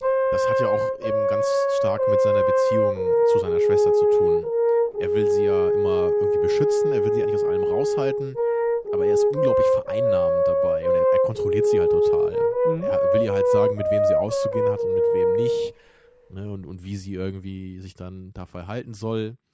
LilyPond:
\new Staff \with { instrumentName = "horn" } { \time 4/4 \tempo 4 = 122 c''2 cis''2 | c''2 ais'4 gis'4~ | gis'4 ais'4 gis'2~ | gis'1~ |
gis'4 ais'4 gis'4 c''4 | cis''2 c''4 gis'4~ | gis'4 ais'8 b'8 cis''4 b'4 | dis''4 cis''8 b'8 ais'2 | }